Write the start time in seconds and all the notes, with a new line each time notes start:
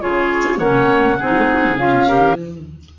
0.00 C#3 F4 G#4 C#5
0.58 A#3 C#4 C#5 F#5
1.18 C4 D#4 G#4
1.77 C#4 F4 F5
2.07 G4 A#4